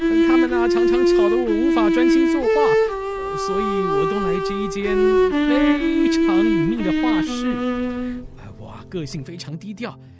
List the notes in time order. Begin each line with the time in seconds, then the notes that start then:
0.00 E4
0.49 F4
1.47 E4
2.42 A4
2.88 G4
4.84 F#4
5.30 D4
5.80 E4
6.79 D#4
7.26 B3